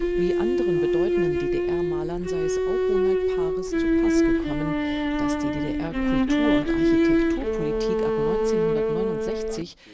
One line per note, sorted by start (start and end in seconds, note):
0.00 2.22 F4
2.23 3.71 F#4
3.71 4.43 E4
4.43 5.91 D4
5.92 6.28 C4
6.28 6.65 D4
6.65 7.39 E4
7.42 9.62 A3